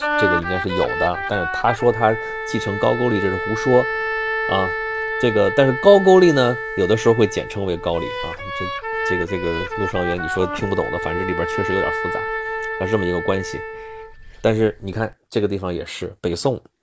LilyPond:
\new Staff \with { instrumentName = "oboe" } { \time 4/4 \tempo 4 = 136 d'4 g'8 b'8 a'8 g'8 fis'8. g'16 | a'1~ | a'1~ | a'1~ |
a'2 b'4 cis''4 | a'4 b'4 a'8 g'8 fis'8 d'8 | a'1~ | a'1 | }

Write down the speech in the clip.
这个应该是有的。但是他说他继承高句丽，这是胡说啊。这个但是高句丽呢，有的时候会简称为高丽啊。就这个这个陆上元，你说听不懂的，反正这里边确实有点复杂，它是这么一个关系。但是你看这个地方也是北宋。